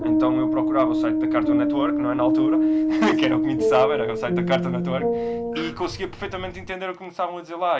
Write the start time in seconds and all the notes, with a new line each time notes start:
0.00 D#4
1.44 D4
2.15 D#4
3.57 A3
4.27 F3
5.00 A#3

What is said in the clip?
Então eu procurava o site da Cartoon Network, não é na altura, que era o que me interessava, era o site da Cartoon Network, e conseguia perfeitamente entender o que me estavam a dizer lá.